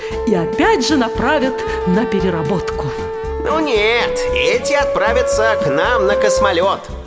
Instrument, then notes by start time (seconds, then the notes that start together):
horn
0.00 A4
3.94 B4
4.59 C#5
5.88 C5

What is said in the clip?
и опять же направят на переработку. Ну нет, эти отправятся к нам на космолет.